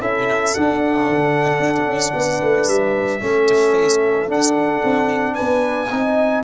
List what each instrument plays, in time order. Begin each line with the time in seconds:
0.00 tuba C#4, trombone E4, horn A4, trumpet E5
0.54 trombone D4, tuba D4, trumpet F#5
1.08 tuba D3
1.59 tuba D4
1.85 tuba C#4
2.14 tuba B3, horn B4
2.42 tuba A3
2.67 tuba G3, trumpet E5
3.20 tuba A3, trombone C#4, horn A4
4.27 trombone D4, tuba D4, trumpet F#5
4.83 tuba C4
5.34 tuba B3, horn B4, trumpet G#5
5.90 tuba C4, trombone D#4, horn D#5